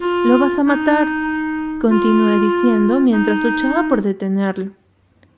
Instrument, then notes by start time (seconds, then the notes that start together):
clarinet
0.00 F4
0.64 D#4
1.87 F4
3.09 D#4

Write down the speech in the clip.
Lo vas a matar. Continué diciendo mientras luchaba por detenerlo.